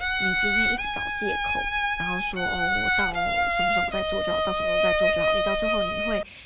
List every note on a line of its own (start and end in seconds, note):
0.00 0.78 F#5
0.78 2.33 G#5
2.36 3.13 F#5
3.14 3.91 F5
3.91 6.23 D#5